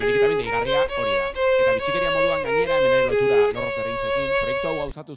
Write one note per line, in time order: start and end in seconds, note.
0.00 0.43 G#4
0.45 0.65 A#4
0.65 0.87 C5
0.88 1.33 C#5
1.35 1.79 C5
1.79 2.44 C#5
2.44 2.65 A#4
2.65 3.09 C5
3.09 3.54 G#4
3.54 4.87 C#5